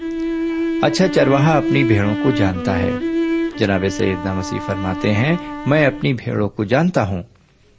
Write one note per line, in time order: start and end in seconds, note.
0.00 1.00 E4
1.00 1.50 D4
1.50 2.00 E4
2.02 2.52 D4
2.53 3.00 B3
3.00 3.51 E4
3.53 6.03 D4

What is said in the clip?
اچھا چرواہا اپنی بھیڑوں کو جانتا ہے۔ جناب سیدنا مسیح فرماتے ہیں، میں اپنی بھیڑوں کو جانتا ہوں۔